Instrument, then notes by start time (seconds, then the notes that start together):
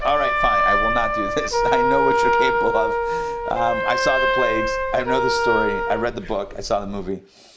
oboe
0.00 D5
1.51 A#4
3.54 C5
5.05 A#4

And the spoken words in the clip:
All right, fine, I will not do this. I know what you're capable of. Um, I saw the plagues. I know the story. I read the book. I saw the movie.